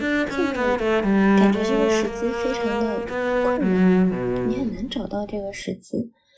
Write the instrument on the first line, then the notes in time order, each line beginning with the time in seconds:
cello
0.00 D4
0.30 C#4
0.55 B3
0.79 A3
1.03 G3
1.54 A3
2.05 A#3
3.09 B3
3.60 F#3
4.11 B2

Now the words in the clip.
这个感觉这个时机非常的困难，你很难找到这个时机。